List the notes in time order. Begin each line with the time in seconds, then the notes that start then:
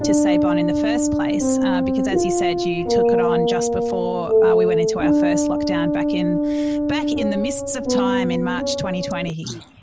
0.00 D4
1.40 C4
2.14 F4
2.85 A#3
4.27 A3
5.00 D4
7.15 C#4
7.85 B3
8.57 C#4